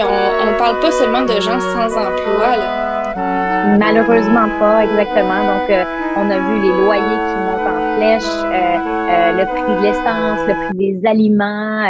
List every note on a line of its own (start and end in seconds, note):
0.00 0.61 A#3
0.00 2.49 F#4
0.00 0.63 C#5
0.00 0.30 F#5
0.30 0.62 E5
0.61 1.24 B3
0.61 1.26 B4
0.61 1.25 D#5
1.25 1.89 F#3
1.25 1.89 A#4
1.25 1.88 C#5
1.89 2.20 B3
1.89 3.16 B4
1.89 2.52 D#5
2.22 2.51 A3
2.49 3.14 G#3
2.49 3.12 B3
2.49 3.13 E5
3.13 3.77 F#3
3.13 3.44 C#4
3.13 3.79 A4
3.13 3.76 F#5
3.44 3.76 D#4
3.77 4.07 E3
3.77 5.05 E4
3.77 4.09 G#4
3.77 5.03 G#5
4.07 4.39 F#3
4.07 4.41 A4
4.42 4.72 G#3
4.42 6.31 B4
4.72 5.04 A3
5.03 5.68 B3
5.03 5.66 D#4
5.03 5.67 F#5
5.66 7.55 E4
5.66 5.98 E4
5.66 6.94 G#5
5.98 6.28 D#4
6.28 6.60 C#4
6.28 7.56 C#5
6.65 6.94 B3
6.94 8.20 A3
6.94 8.20 F#5
7.55 8.18 D#4
7.55 8.83 B4
8.18 8.83 G#3
8.18 9.44 E4
8.18 8.51 E5
8.51 10.09 F#5
8.83 9.46 A3
8.83 9.46 C#5
9.45 10.08 B3
9.45 10.08 D#4
9.45 10.72 B4
10.08 10.72 E3
10.08 10.72 E4
10.08 10.72 G#5